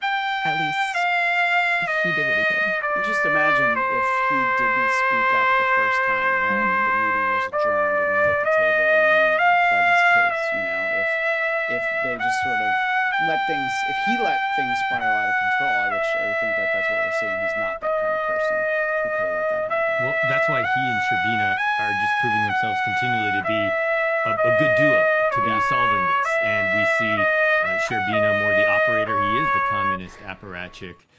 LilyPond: \new Staff \with { instrumentName = "trumpet" } { \time 4/4 \tempo 4 = 64 g''4 f''4 dis''4 d''4 | c''1 | d''4 dis''4 f''4 e''4~ | e''4 fis''4 g''2 |
fis''4 e''2 dis''4~ | dis''4 e''4 fis''4 gis''4 | fis''4 e''4 dis''4 cis''4 | e''4 dis''8 e''16 fis''16 dis''4 cis''4 | }